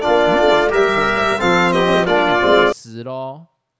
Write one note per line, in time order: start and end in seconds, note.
0.00 0.67 D4
0.00 0.71 F4
0.00 0.69 D5
0.07 0.40 A#3
0.40 0.72 A3
0.69 1.39 G3
0.69 1.36 G4
0.69 1.38 A#4
0.69 1.40 E5
1.38 2.06 F3
1.38 2.06 C4
1.38 1.72 A4
1.38 1.72 F5
1.72 2.05 G4
1.72 2.05 D#5
2.05 2.40 A#3
2.05 2.39 D4
2.05 2.72 F4
2.05 2.72 D5
2.39 2.72 G#3
2.39 2.72 C4